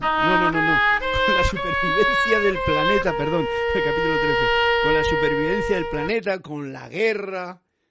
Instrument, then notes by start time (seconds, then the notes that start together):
oboe
0.01 D#4
0.53 G#4
1.00 C5
1.55 C#5
2.54 C5
3.05 A#4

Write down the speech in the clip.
No, no, no, no. Con la supervivencia del planeta, perdón, el capítulo 13. Con la supervivencia del planeta, con la guerra,